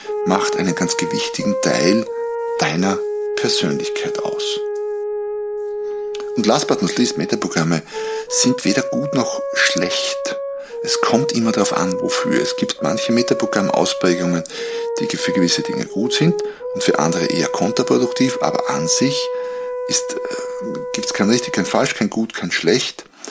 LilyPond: \new Staff \with { instrumentName = "horn" } { \time 4/4 \tempo 4 = 87 gis'4 ais'4 c''4 ais'4 | gis'1~ | gis'2.~ gis'8 a'8 | b'8 cis''2. ais'8~ |
ais'8 b'2 cis''4.~ | cis''4 ais'4 b'8 ais'8 gis'4 | b'1~ | b'1 | }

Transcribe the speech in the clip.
macht einen ganz gewichtigen Teil deiner Persönlichkeit aus. Und last but not least, Metaprogramme sind weder gut noch schlecht. Es kommt immer darauf an, wofür. Es gibt manche Metaprogrammausprägungen, die für gewisse Dinge gut sind und für andere eher kontraproduktiv, aber an sich ist, äh, gibt es kein richtig, kein falsch, kein gut, kein schlecht.